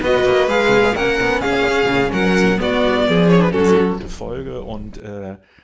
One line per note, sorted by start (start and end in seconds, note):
0.00 0.24 B3
0.00 0.49 F#4
0.00 0.93 B4
0.00 0.49 D#5
0.24 0.47 A#3
0.47 0.94 G#3
0.47 0.96 G#4
0.47 0.95 F5
0.93 1.19 A#3
0.93 2.57 C#4
0.93 1.40 A#4
0.93 1.40 F#5
1.21 1.44 B3
1.40 1.85 C#4
1.40 2.11 G#4
1.40 2.11 F5
1.85 2.09 C#3
2.12 2.59 F#3
2.12 2.59 A#4
2.12 2.60 F#5
2.57 3.27 B3
2.57 3.08 B3
2.57 3.08 F#4
2.57 3.30 D5
3.08 3.52 F3
3.08 3.53 G#4
3.29 3.38 C#4
3.29 3.41 C#5
3.38 3.49 D4
3.38 3.51 B4
3.50 3.99 F#3
3.50 3.97 C#4
3.50 4.00 F#4
3.50 3.98 A4